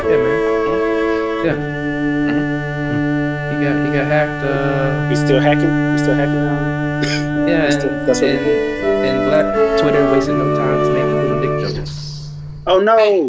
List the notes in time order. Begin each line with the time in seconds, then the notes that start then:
0.00 A3 E4 A4 C#5
1.47 D3 D4 F#5
7.35 D4
7.71 C#4
8.07 B3 B4
8.42 A3
8.81 G3 E5
9.53 A3 C#4 A4
9.92 G4
10.23 D3 A3 D5
10.30 F#4